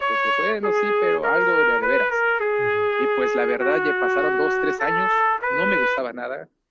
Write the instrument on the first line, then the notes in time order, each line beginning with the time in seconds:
trumpet
0.00 C#5
0.62 G#4
1.23 A#4
1.81 B4
2.10 A#4
2.40 G#4
3.59 F#4
4.79 A4
5.41 B4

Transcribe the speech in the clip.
De que, bueno, sí, pero algo de de veras. Y pues la verdad, ya pasaron dos, tres años, no me gustaba nada